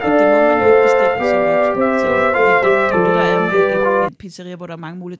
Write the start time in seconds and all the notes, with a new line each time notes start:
0.00 D4 A4 D5 F5
0.58 A3 C5
1.18 B3 G4 D5
1.75 C4 C5 E5
2.06 B3
2.33 A3 F4 F5
2.61 G3 G4 E5
2.91 F3 A4 D5
3.50 G3 G4 B4
3.83 F4